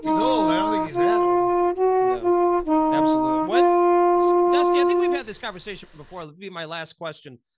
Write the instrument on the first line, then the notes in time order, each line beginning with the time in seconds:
saxophone
0.00 D#4
0.89 F4
1.73 F#4
2.18 F4
2.63 D#4
3.48 F4